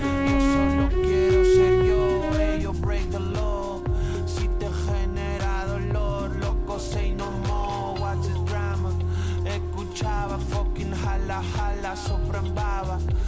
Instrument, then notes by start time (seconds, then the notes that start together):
viola
0.00 C#4
0.91 F#4
2.19 D#4
2.62 F4